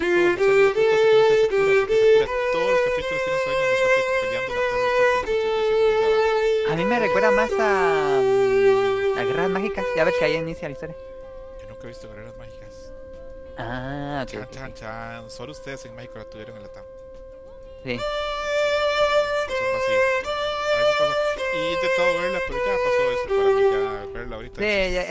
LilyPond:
\new Staff \with { instrumentName = "violin" } { \time 4/4 \tempo 4 = 80 f'8 g'8 a'4 g'8 a'8 b'4 | c''2 b'4 a'4~ | a'4 b'4 g'2~ | g'4 b'4 c''2~ |
c''1~ | c''1 | d''2 c''4 d''4~ | d''8 c''4. b'4 g'4 | }